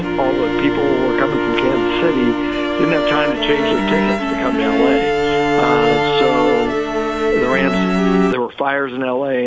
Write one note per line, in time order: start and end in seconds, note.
0.00 2.51 A#2
0.00 4.17 D4
0.00 3.36 F4
0.00 2.51 A#4
2.51 3.35 A#3
2.51 3.34 D5
3.35 3.77 A3
3.35 4.19 A#4
3.35 4.60 E5
3.78 4.18 G3
4.18 5.01 A3
4.18 5.01 C#4
4.18 7.94 A4
4.60 6.68 F5
5.01 6.66 D3
5.01 7.51 D4
6.66 7.49 A3
6.66 8.32 E5
7.52 8.32 F#3
7.52 8.32 C#4
7.95 8.32 G4